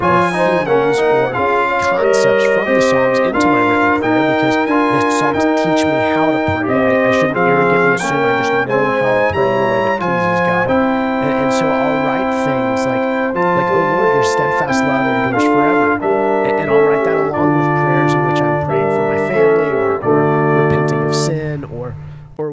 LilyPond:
<<
  \new Staff \with { instrumentName = "trumpet" } { \time 4/4 \tempo 4 = 90 gis''4 fis''4 f''4 dis''4~ | dis''4 f''4 g''4 gis''4 | g''2 dis''4 f''4 | g''4 gis''4 ais''4 gis''4 |
g''1 | a''2 g''4 f''4 | e''2 d''2 | e''2 d''2 | }
  \new Staff \with { instrumentName = "horn" } { \time 4/4 cis''8 c''8 ais'4 gis'8 cis''4. | c''4 ais'2.~ | ais'2 c''4 gis'4 | ais'4 c''4 cis''4 c''4~ |
c''1~ | c''2~ c''8 ais'8 a'4 | ais'4 a'8 g'8 f'2 | ais'4 a'8 g'8 fis'2 | }
  \new Staff \with { instrumentName = "trombone" } { \time 4/4 f'8 dis'8 cis'8 dis'8 f'4 ais'4 | g'4 f'4 dis'4 f'4 | dis'2 g'4 c'4 | cis'4 c'8 dis'8 e'4 f'4 |
e'1 | f'2 e'4 f'4 | d'4 cis'4 d'2~ | d'4 cis'4 a2 | }
  \new Staff \with { instrumentName = "tuba" } { \time 4/4 f4 ais4 cis'4 g4 | c'4 d'4 dis'4 d'4 | dis'2 c'4 f4 | ais4 gis4 g4 f4 |
c'1 | f8 g8 a4 c'4 d'4 | g4 a4 d2 | g4 a4 d2 | }
>>